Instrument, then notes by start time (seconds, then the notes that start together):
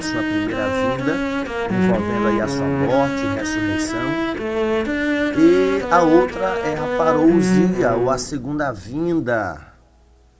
cello
0.00 D#4
0.51 C4
0.99 C#4
1.46 A#3
1.69 F#3
1.96 G#3
2.43 C#3
2.90 C#4
3.40 D#4
3.88 E4
4.38 A3
4.85 D4
5.34 C#4
5.80 B3
6.29 A#3
6.76 B3
7.30 F#3
7.73 B2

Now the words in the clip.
sua primeira vinda, envolvendo aí a sua morte e ressurreição, e a outra é a parousia, ou a segunda vinda.